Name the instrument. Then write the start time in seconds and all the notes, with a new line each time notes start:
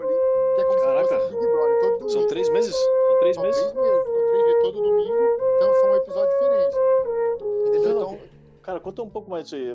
horn
0.00 C5
1.32 A#4
2.00 G#4
2.35 A#4
2.71 C5
3.36 C#5
3.74 C5
4.05 A#4
4.73 G#4
5.05 A#4
5.38 C5
6.07 C#5
6.72 C5
7.04 A#4
7.40 G#4